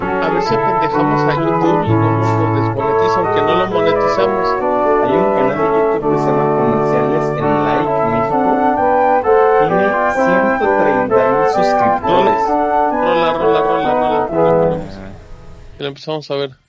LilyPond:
<<
  \new Staff \with { instrumentName = "flute" } { \time 4/4 \tempo 4 = 130 a'2 b'2 | a'2 cis''4 dis''4 | e''8 d''8 cis''4 d''4 e''4~ | e''4 d''2.~ |
d''4 e''4 fis''4 g''4 | fis''4 g''2. | e''8 fis''8 g''4 a''4 fis''4 | gis''4 fis''2 e''4 | }
  \new Staff \with { instrumentName = "saxophone" } { \time 4/4 fis'8 gis'8 a'2 gis'4 | e'2 a'2 | b'4 fis'2 b'4 | a'4 fis'2. |
a'2. b'4 | c''4 d''4 c''4 b'4 | c''4 d''4 a'2 | b'4 cis''4 b'8 a'8 gis'4 | }
  \new Staff \with { instrumentName = "trombone" } { \time 4/4 cis'4 e'4 fis'4 e'8 d'8 | cis'2 e'4 fis'4 | e'2 d'2 | cis'4 a2. |
fis'4 e'4 d'2 | a'4 g'8 f'8 e'4 d'4 | a'4 g'8 f'8 e'4 d'4~ | d'8 e'4. dis'4 b4 | }
  \new Staff \with { instrumentName = "tuba" } { \time 4/4 fis4 cis4 d4 e4 | a,2 a4 gis8 fis8 | gis4 ais4 b8 a8 g4 | a4 d2. |
d'4 cis'4 c'4 b4 | a4 b4 c'4 g4 | a4 b4 cis'4 d'4 | b4 a4 b4 e4 | }
>>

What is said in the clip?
a ver si apendejamos a YouTube y no nos lo desmonetiza, aunque no lo monetizamos. Hay un canal de YouTube que se llama Comerciales en Like México. Tiene 130 mil suscriptores. Rola, rola, rola, rola. Lo Ah, ponemos y lo empezamos a ver